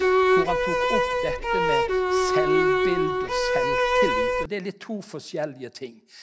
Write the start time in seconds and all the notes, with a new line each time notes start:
0.00 F#4
0.45 B4
1.42 A#4
1.88 F#4
3.27 B4